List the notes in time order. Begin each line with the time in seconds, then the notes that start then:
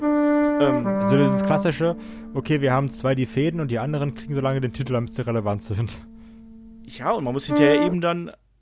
0.00 D4
0.83 G3
1.66 A3
7.47 D4